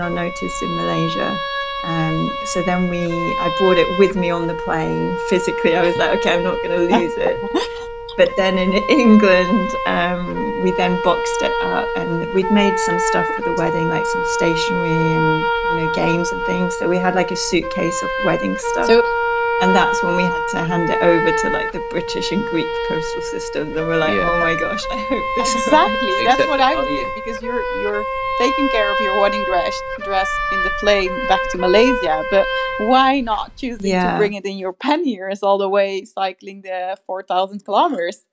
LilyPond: \new Staff \with { instrumentName = "oboe" } { \time 4/4 \tempo 4 = 58 cis''2. c''4 | ais'1 | c''2 ais'2 | a'4 ais'2.~ |
ais'4 c''4 ais'2 | a'4 ais'2 d''4 | c''2~ c''8 b'8 c''4~ | c''4 d''4 c''8 b'8 c''4 | }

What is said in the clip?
our notice in Malaysia. Um, so then we, I brought it with me on the plane physically. I was like, okay, I'm not going to lose it. But then in England, um, we then boxed it up, and we'd made some stuff for the wedding, like some stationery and you know games and things. So we had like a suitcase of wedding stuff So and that's when we had to hand it over to like the British and Greek postal systems, and we're like, Yeah. oh my gosh, I hope this exactly, that's Except what that- I oh, would yeah. because you're you're taking care of your wedding dress dress in the plane back to Malaysia, but why not choosing Yeah. to bring it in your panniers all the way cycling the four thousand kilometers?